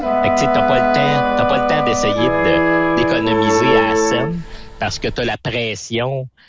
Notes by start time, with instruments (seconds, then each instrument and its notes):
0.00 bassoon G#3, clarinet B3, oboe B4, flute E5
1.10 flute D5
2.15 bassoon E3, clarinet E4, oboe G#4
3.21 bassoon A3, oboe A4, flute C#5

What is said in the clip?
Fait que tu sais, t'as pas le temps, t'as pas le temps d'essayer de d'économiser à la scène parce que tu as la pression.